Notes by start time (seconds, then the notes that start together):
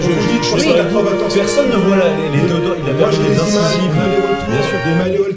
0.00 A#2 D4 F4 A#4
0.54 A#3 F4 A#4 D5
1.12 G#3
1.68 G3 G4
2.22 G#4
2.28 A#3
2.51 F4
2.80 D#3 G4 D#5
3.33 G#3 G#4 C5
3.93 C#4 C#5 F5
4.45 C4 A#4 G5
4.78 A#3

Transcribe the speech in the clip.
je vous dis 394. Personne ne voit la, les, les deux Il a moi, j'ai des images. On a des retours, des malléoles